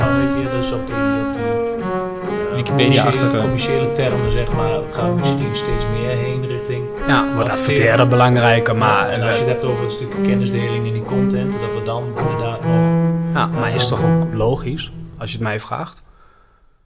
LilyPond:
\new Staff \with { instrumentName = "double bass" } { \time 4/4 \tempo 4 = 133 cis'4 c'4 cis'4 ais4 | fis4 gis4 cis4 cis'8 c'8 | ais4 gis4 dis4 f8 cis8 | gis2.~ gis8 cis'8~ |
cis'8 c'4 cis'8 b8 ais4 b8~ | b8 ais4 gis4 g4 gis8~ | gis8 g4 gis4. dis4 | e2 dis8 b,8 e4 | }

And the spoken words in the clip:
van, weet je, dus op die, op die Wikipedia-achtige- commerciële, termen, zeg maar, gaan misschien steeds meer heen richting Ja, wordt adverteren. belangrijker, maar, Ja, en als je het hebt over een stukje kennisdeling en die content, dat we dan inderdaad nog... Ja, maar is Ehm, toch ook logisch, als je het mij vraagt?